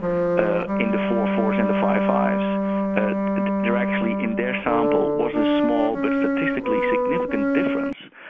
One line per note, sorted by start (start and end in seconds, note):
0.00 0.66 F3
0.67 4.62 G3
4.64 5.30 D3
5.32 5.92 D4
5.92 6.58 C#4
6.62 7.26 B3
7.26 7.92 C#4